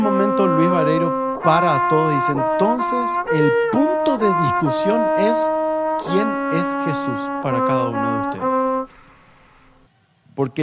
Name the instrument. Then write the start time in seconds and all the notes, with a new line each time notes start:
trombone
0.00 C4
1.42 F4
2.36 D#4
2.78 F4
3.26 A#4
3.72 D#4
4.19 F4
4.64 D#4
6.07 C#4
7.46 C4
7.91 C#4
8.40 C4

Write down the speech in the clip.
momento Luis Vareiro para a todo y dice, entonces el punto de discusión es quién es Jesús para cada uno de ustedes. Porque